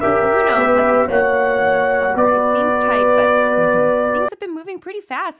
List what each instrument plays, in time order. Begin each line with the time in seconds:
0.00 tuba C#4, trombone G4, horn A#4, trumpet E5
0.55 tuba B3, horn B4
1.07 tuba A#3, trombone F#4, horn C#5, trumpet F#5
2.15 tuba B3, horn B4, trumpet D5